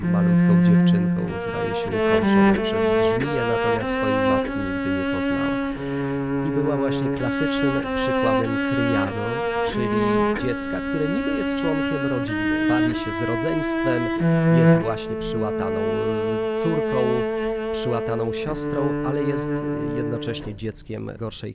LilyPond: \new Staff \with { instrumentName = "cello" } { \time 4/4 \tempo 4 = 94 f2 ais4 a8 g8 | a4 ais4 c'4 cis'4~ | cis'4 cis2~ cis16 cis'8.~ | cis'16 c'4 cis'4 ais4 gis8.~ |
gis16 cis'2. dis'8.~ | dis'16 e'2 e4 a8.~ | a1~ | a4 d2. | }